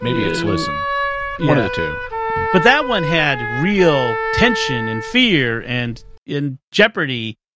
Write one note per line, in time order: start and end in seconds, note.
0.00 0.45 B4
0.45 1.39 C#5
1.39 2.09 B4
2.10 2.79 A4
2.79 3.26 B4
3.26 3.73 G#4
3.77 5.18 A4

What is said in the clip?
Maybe it's listen. Yeah. One of the two. But that one had real tension and fear and and jeopardy